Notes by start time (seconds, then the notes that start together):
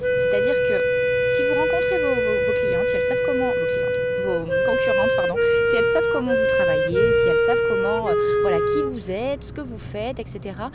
0.00 B4
4.47 C5
5.33 A#4
6.25 C5
6.92 A#4
8.03 G#4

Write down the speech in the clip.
C'est-à-dire que si vous rencontrez vos, vos, clientes, si elles savent comment, vos clientes, vos concurrentes, pardon, si elles savent comment vous travaillez, si elles savent comment, euh, voilà, qui vous êtes, ce que vous faites, etc.